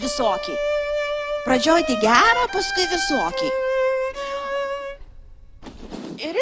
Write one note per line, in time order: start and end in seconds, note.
0.00 1.66 D5
1.66 2.05 D#5
2.05 2.47 F5
2.47 3.30 G5
3.30 4.13 C5
4.14 4.97 C#5